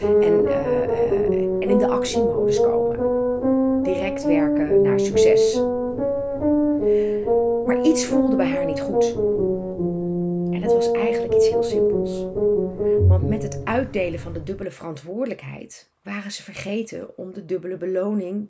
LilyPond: \new Staff \with { instrumentName = "tuba" } { \time 4/4 \tempo 4 = 141 gis4 cis'8 b8 ais8 gis8 fis4 | b4 ais8 gis8 ais4 b4 | c'4 cis'4 d'4 g4 | a4 b4 cis'4 d'4 |
gis4 ais4 b4 c'4 | cis'4 ais8 gis8 fis4 f4~ | f4 ais4. a8 ais8 gis8 | fis4 gis8 fis8 gis8 fis,8 cis4 | }